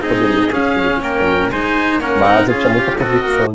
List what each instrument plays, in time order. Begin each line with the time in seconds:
0.00 double bass C4, cello D#4, trumpet G#4, oboe D#5
0.51 double bass C#4, cello C#4, oboe F5
1.01 double bass A#3, trumpet A#4, oboe G5
1.51 double bass G#3, cello D#4, trumpet C5, oboe G#5
1.97 double bass A#3, cello C#4, trumpet A#4, oboe F#5
2.24 double bass C4, cello D#4
2.47 double bass C#4, cello F4, trumpet G#4, oboe F5
2.77 trumpet G4
2.98 double bass C4, cello F#4, trumpet A4, oboe D#5
3.22 double bass A#3, trumpet A#4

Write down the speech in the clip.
poderia ter escolhido esse caminho. Mas eu tinha muita convicção